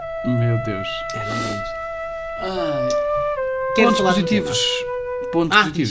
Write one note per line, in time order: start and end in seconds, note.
0.00 2.50 E5
2.55 3.36 D5
3.36 4.19 C5
4.20 5.45 B4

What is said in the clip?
Meu Deus. Era lindo. Ai. Quero pontos positivos. Pontos Ah, positivos.